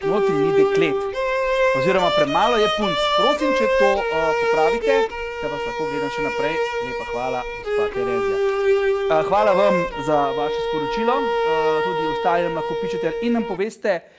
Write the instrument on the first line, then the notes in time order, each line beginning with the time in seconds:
violin
0.01 G4
1.13 C5
1.98 D5
2.26 D#5
2.81 D5
3.39 C5
3.95 A#4
4.80 A4
5.09 A#4
7.63 G#4
7.93 G4
9.35 C5
9.90 A#4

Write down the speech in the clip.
ni deklet. Oziroma, premalo je punc. Prosim, če to uh, popravite, da vas lahko gledam še naprej. Lepa hvala, gospa Terezija. Uh, hvala vam za vaše sporočilo, uh, tudi ostali nam lahko pišete in nam poveste,